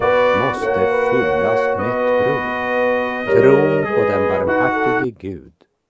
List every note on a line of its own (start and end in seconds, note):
0.00 0.58 B3
0.00 3.26 F#4
0.00 0.60 B4
0.00 0.58 D5
0.61 1.77 A#3
0.61 0.90 C#5
0.61 1.78 F#5
0.90 1.20 B4
1.20 1.77 C#5
1.77 3.26 B3
1.77 3.24 B4
1.77 4.45 D#5
3.24 3.86 G3
3.24 3.84 A#4
3.24 3.84 C#5
3.84 4.45 G#3
3.84 4.44 G#4
3.84 4.73 B4
4.46 5.04 D#4
4.46 5.04 F#4
4.46 5.04 F#5
4.73 5.02 A4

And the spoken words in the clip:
måste fyllas med tron. Tron på den barmhärtige Gud.